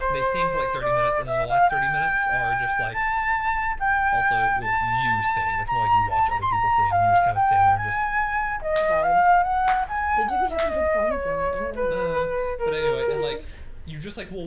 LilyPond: \new Staff \with { instrumentName = "flute" } { \time 4/4 \tempo 4 = 143 c''2 d''4 e''8 f''8 | g''2. a''4~ | a''4 g''2 a''4~ | a''4. ais''4 a''8 ais''16 c'''16 ais''8~ |
ais''8 f''4 g''4 gis''4.~ | gis''8 dis''4 f''4 fis''4 gis''8~ | gis''8 fis''8 e''8 dis''4 cis''4. | b'2 ais'2 | }